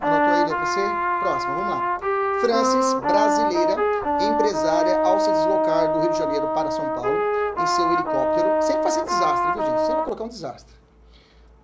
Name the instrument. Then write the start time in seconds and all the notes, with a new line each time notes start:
trombone
0.02 D4
0.50 F4
2.01 G4
2.51 C4
3.03 D4
3.53 D#4
3.77 G#4
4.03 D4
4.52 D#4
7.02 G#4
7.56 F4
8.05 D#4
9.06 F4
9.57 D#4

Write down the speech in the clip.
Anotou aí, letra C? Próxima, vamos lá. Francis, brasileira, empresária, ao se deslocar do Rio de Janeiro para São Paulo em seu helicóptero. Sempre vai ser desastre, viu, gente? Sempre vai colocar um desastre